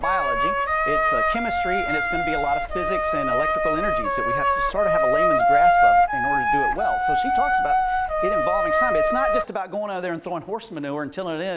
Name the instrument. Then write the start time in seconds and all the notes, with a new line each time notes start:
flute
0.02 C#5
0.66 D#5
1.33 F5
2.69 D#5
4.03 C#5
4.74 D#5
5.39 F5
6.07 G#5
6.77 F#5
8.08 D#5